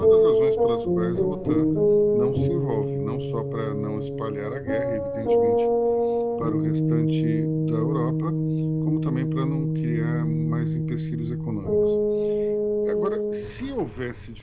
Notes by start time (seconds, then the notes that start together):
0.00 A3
0.57 A#3
0.85 F3
1.16 F#3
1.45 D#3
1.74 G#3
2.35 C#3
4.66 C#4
5.25 A#3
6.40 D#3
11.65 G#3